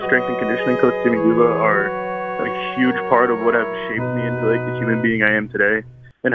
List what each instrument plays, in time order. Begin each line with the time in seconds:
0.00 tuba F#3, trombone F#4, horn B4, trumpet D#5
0.57 trombone G#4
1.14 tuba E3, trumpet C#5
1.70 tuba F#3, trombone F#4
2.83 horn A#4
3.39 trombone E4
3.96 tuba B2, trombone D#4, horn F#4, trumpet B4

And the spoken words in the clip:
strength and conditioning coach, Jimmy Duba, are a huge part of what have shaped me into like the human being I am today and